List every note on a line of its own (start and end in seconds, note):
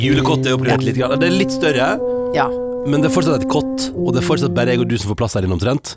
0.01 0.98 C3
0.98 1.96 C4
1.96 2.93 B3
2.93 3.92 C4
3.96 4.92 F3